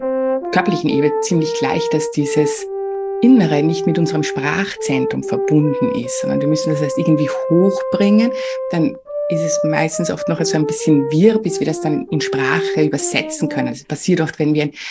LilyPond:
\new Staff \with { instrumentName = "horn" } { \time 4/4 \tempo 4 = 139 c'4 f'4 a'4 ais'4~ | ais'4 a'4 g'2~ | g'2. a'4 | g'4 b'4 c''2~ |
c''1~ | c''4 d''2 dis''8 d''8 | g'8 a'8 ais'4 a'8 g'8 f'4 | g'2 f'8 dis'8 d'4 | }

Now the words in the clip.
körperlichen Ebene ziemlich gleich, dass dieses Innere nicht mit unserem Sprachzentrum verbunden ist, sondern wir müssen das erst irgendwie hochbringen, dann ist es meistens oft noch so ein bisschen wirr, bis wir das dann in Sprache übersetzen können. Das passiert oft, wenn wir